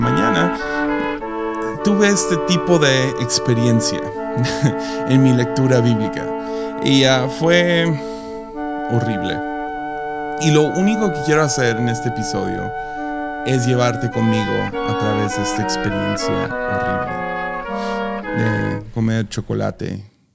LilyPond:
<<
  \new Staff \with { instrumentName = "flute" } { \time 4/4 \tempo 4 = 102 a'4. b'8 cis''4 d''4~ | d''2. e''4~ | e''1~ | e''2~ e''8 fis''4.~ |
fis''1~ | fis''1 | g''4 fis''2 e''4 | dis''4 cis''2 b'4 | }
  \new Staff \with { instrumentName = "oboe" } { \time 4/4 e'4 fis'8 gis'8 a'2~ | a'1~ | a'1~ | a'1~ |
a'1~ | a'1 | b'4 cis''4 b'8 ais'8 b'8 cis''8 | fis'4 gis'4 ais'4 gis'4 | }
  \new Staff \with { instrumentName = "clarinet" } { \time 4/4 cis'4 d'4 e'4 fis'4~ | fis'2. cis'4~ | cis'1~ | cis'2~ cis'8 d'4.~ |
d'1~ | d'1~ | d'4 cis'4 dis'4. cis'8 | b2 ais4 dis'4 | }
  \new Staff \with { instrumentName = "bassoon" } { \time 4/4 a4 d4 a4 d4~ | d2 d'4 a4~ | a1~ | a2~ a8 d'4.~ |
d'8 d2.~ d8~ | d2 d'4 cis'4 | b4 ais4 gis8 fis8 gis8 ais8 | b4 f4 g4 gis4 | }
>>